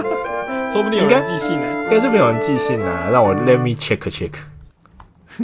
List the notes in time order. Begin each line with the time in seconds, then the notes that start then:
0.00 A3 F4 C5 F5
0.24 A#3 D5 G5
0.46 C4 E4 C5
0.70 A#4
0.91 C#4 A4 A5
1.40 D4 F5
1.85 F3 D4
2.09 G3
2.32 A3 E5
2.55 D5
2.77 C#4 E5
3.23 D3 F#4 D5